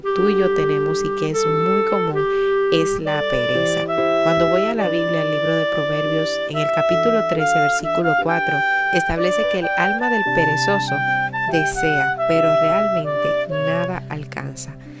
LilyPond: \new Staff \with { instrumentName = "clarinet" } { \time 4/4 \tempo 4 = 138 g'2. a'4~ | a'4 g'2 d''4~ | d''4 e''2 d''4~ | d''2. e''4~ |
e''4 f''4 e''8 f''8 g''4~ | g''4 d''4 g''4 a''4~ | a''4 g''4 a''8 g''8 fis''4 | e''2 d''4 cis''4 | }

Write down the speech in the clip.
tú y yo tenemos y que es muy común es la pereza. Cuando voy a la Biblia, al libro de Proverbios, en el capítulo 13, versículo 4, establece que el alma del perezoso desea, pero realmente nada alcanza.